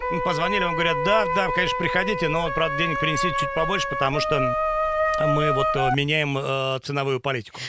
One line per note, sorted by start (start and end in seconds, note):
0.00 2.45 B4
2.45 4.09 C#5
4.12 5.76 D#5
5.76 5.94 F#5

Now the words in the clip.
позвонили вам, говорят, да, да, конечно, приходите, но, правда, денег принесите чуть побольше, потому что мы вот э, меняем э, ценовую политику.